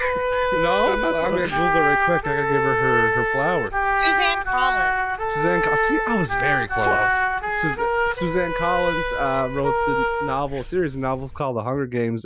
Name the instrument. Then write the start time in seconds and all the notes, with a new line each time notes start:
oboe
0.00 B4
1.50 G4
2.22 A4
3.71 G4
4.45 F#4
5.18 A4
6.28 G4
6.69 F#4
7.41 G#4
7.77 A#4
8.16 B4
9.63 A#4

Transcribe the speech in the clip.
No, I'm not I'm gonna Google it right quick. I gotta give her her her flowers. Suzanne Collins. Suzanne. Co- See, I was very close. Close. Sus- Suzanne Collins uh, wrote the novel, a series of novels called The Hunger Games,